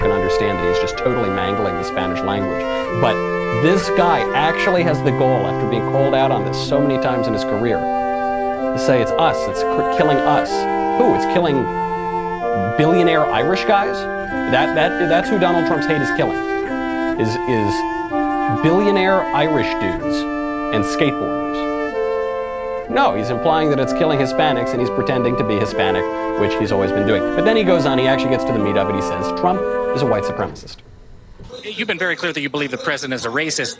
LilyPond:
<<
  \new Staff \with { instrumentName = "flute" } { \time 4/4 \tempo 4 = 63 f''2 e''4 d''4~ | d''4 c''2 e''4 | g''4 e''4 f''4 g''4 | a''4 f''4 g''2~ |
g''2 a''4 g''8 a''8~ | a''4 f''2.~ | f''4 e''4 d''4 c''4 | d''4 e''4 d''2 | }
  \new Staff \with { instrumentName = "saxophone" } { \time 4/4 c''4 d''4. c''4. | b'4 g'2 c''4 | d''4 c''2 ais'4 | a'4 d''2 c''4~ |
c''2. d''4 | e''4 d''2 c''4 | d''4. c''8 b'4 a'4 | g'8 f'8 e'4 a'4 b'4 | }
  \new Staff \with { instrumentName = "cello" } { \time 4/4 a'4 g'4. a'16 ais'16 a'4 | g'8 f'8 e'2 g'4~ | g'2 c'8 d'8 e'4 | f'2. e'8 d'8 |
e'8 f'8 g'8 e'8 f'2 | e'4 a'2. | g'2. e'4 | d'4 c'2 b4 | }
  \new Staff \with { instrumentName = "tuba" } { \time 4/4 a4 b4 c'4 f4 | g4 c2 c'4 | b4 c'8 ais8 a4 g4 | f4 ais8 a8 ais8 g8 c'8 ais8 |
c'8 d'8 e'8 c'8 f'8 e'8 d'4 | cis'4 d'2 a4 | b4 c'4 g4 a4 | b4 c'4 fis4 gis4 | }
>>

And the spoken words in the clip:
going to understand that he's just totally mangling the Spanish language. But this guy actually has the goal, after being called out on this so many times in his career, to say it's us, it's killing us. Who? It's killing billionaire Irish guys? That, that, that's who Donald Trump's hate is killing, is, is billionaire Irish dudes and skateboarders. No, he's implying that it's killing Hispanics and he's pretending to be Hispanic, which he's always been doing. But then he goes on, he actually gets to the meat of it. He says, Trump is a white supremacist. You've been very clear that you believe the president is a racist.